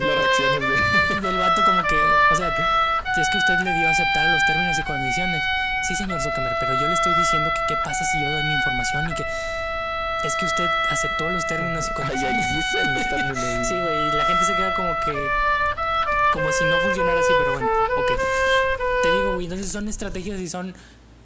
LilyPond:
\new Staff \with { instrumentName = "oboe" } { \time 4/4 \tempo 4 = 99 c''4 d''4 e''4 d''4 | e''4 fis''4 g''2 | fis''2 e''2~ | e''4 fis''2 e''4~ |
e''1 | fis''2 e''2~ | e''4 d''4 e''8 d''8 c''4 | b'4 a'8 b'8 c''4 b'4 | }